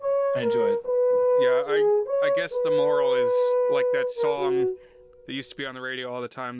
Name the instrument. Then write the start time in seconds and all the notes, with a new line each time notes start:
horn
0.00 C#5
0.42 A#4
0.84 B4
1.66 G#4
2.06 C#5
2.51 B4
4.16 A#4
4.37 F#4